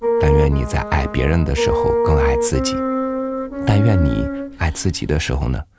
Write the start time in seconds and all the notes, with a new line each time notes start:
0.00 A#3
0.49 G#3
1.55 A#3
2.50 C4
3.49 C#4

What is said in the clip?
但愿你在爱别人的时候更爱自己；但愿你爱自己的时候呢，